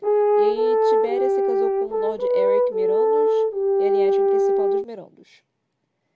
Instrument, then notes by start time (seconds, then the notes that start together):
horn
0.02 G#4
0.55 A4
1.07 G4
1.90 A4
2.18 B4
2.71 A4
3.51 G4